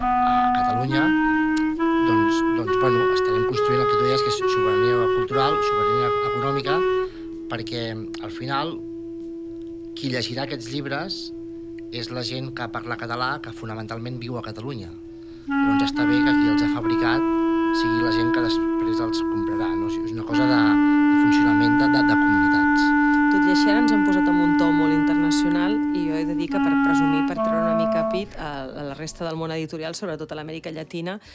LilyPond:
\new Staff \with { instrumentName = "clarinet" } { \time 4/4 \tempo 4 = 68 b4 dis'4 e'4 fis'4 | gis'4 fis'4 gis'4. fis'8 | e'1~ | e'1~ |
e'4. cis'8 d'4 e'4~ | e'2. d'4~ | d'1~ | d'2 cis'4 a4 | }